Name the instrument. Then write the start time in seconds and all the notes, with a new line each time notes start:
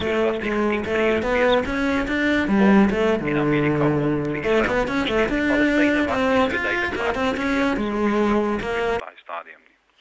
cello
0.00 A3
0.43 G#3
0.85 A3
1.22 B3
1.65 C#4
2.07 D4
2.48 G3
2.90 A3
3.19 D3
4.43 A3
4.67 B3
4.87 C#4
5.07 A3
5.29 D4
6.08 C4
6.50 F4
6.95 A#3
7.14 C4
7.36 C#4
7.76 G#3
8.60 A#3